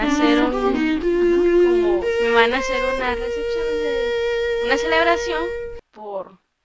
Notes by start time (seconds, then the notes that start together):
0.01 D4
0.52 G4
0.74 D#4
1.02 F4
2.02 A#4
2.52 C5
3.04 A#4